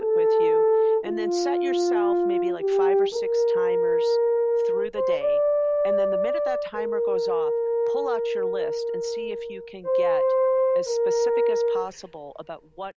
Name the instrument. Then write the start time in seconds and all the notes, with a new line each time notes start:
horn
0.00 A4
1.05 F4
2.58 G4
3.12 A#4
4.94 C5
5.20 D5
6.74 A#4
9.83 C5
10.86 A#4